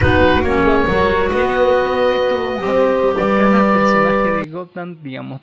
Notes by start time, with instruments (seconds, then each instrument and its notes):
0.00 double bass B3, clarinet D#4, horn F#4, oboe B4
0.42 double bass A#3, clarinet C#4, oboe C#5
0.63 horn G#4
0.87 double bass F#3, clarinet F#4, horn A#4
1.30 double bass B3, horn B4, oboe D#5
2.59 double bass C4, clarinet G4, horn C5
3.14 double bass G3, horn B4, oboe D5